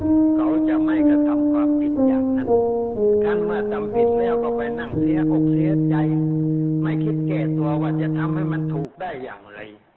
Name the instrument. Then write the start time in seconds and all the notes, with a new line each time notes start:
tuba
0.00 D#4
0.96 D4
1.96 C4
2.47 A#3
2.95 G#3
3.93 A#3
4.92 D#3